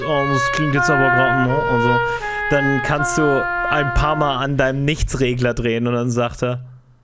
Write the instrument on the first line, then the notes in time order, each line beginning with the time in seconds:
oboe
0.00 C#5
0.74 F4
1.48 A#4
2.20 G#4
2.97 F4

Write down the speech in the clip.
oh, das klingt jetzt aber gerade, no, also, dann kannst du ein paar Mal an deinem Nichtsregler drehen und dann sagt er,